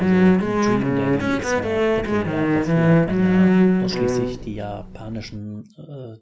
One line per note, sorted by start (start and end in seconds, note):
0.00 0.40 F#3
0.40 0.81 G#3
0.82 1.20 C#3
1.20 1.41 C#4
1.43 1.63 B3
1.63 2.04 A3
2.05 2.25 G#3
2.25 2.66 D#3
2.66 3.08 E3
3.08 3.91 F#3
3.92 4.34 B2